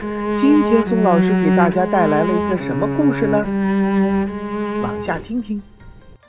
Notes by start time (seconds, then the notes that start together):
0.00 G#3
0.86 F#3
1.72 G#3
2.59 C#3
3.43 G3
4.27 G#3